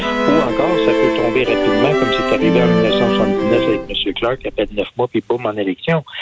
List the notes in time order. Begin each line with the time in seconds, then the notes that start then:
0.00 G#3 B3 B4 E5
0.45 A3 E4 A4 C5
1.43 B3 D4 G4 D5
1.90 C4 E5
2.38 F3 A4 D5
2.61 B3
2.77 A3
2.86 G3 B3 G4
3.35 C3 E4 C5